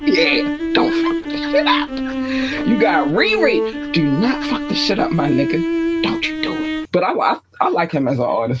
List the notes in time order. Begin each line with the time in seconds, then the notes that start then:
0.00 D4
0.59 E4
1.24 D4
1.88 C4
2.50 D4
3.13 A3
3.72 D4
4.97 E4
6.22 D#4